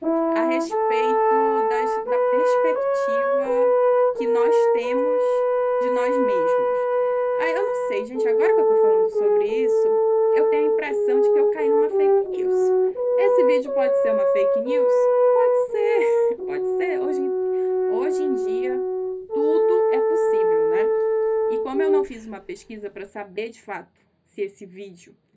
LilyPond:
\new Staff \with { instrumentName = "horn" } { \time 4/4 \tempo 4 = 87 e'4 a'2 b'4 | cis''4 b'4 ais'4 b'4~ | b'2.~ b'8. a'16~ | a'4~ a'16 gis'8 a'2 gis'16~ |
gis'8. a'8 g'8 fis'4 b'4 cis''16~ | cis''4~ cis''16 b'4. ais'4 fis'16~ | fis'1 | a'2.~ a'8 g'8 | }